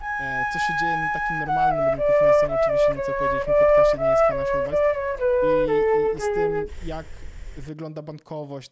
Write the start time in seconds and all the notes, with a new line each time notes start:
0.00 G#5
1.46 F#5
1.70 E5
1.97 D5
2.48 E5
2.69 D5
2.95 C#5
3.46 D5
3.97 E5
4.31 C#5
4.70 D5
4.93 C#5
5.19 B4
5.66 A4
6.18 G#4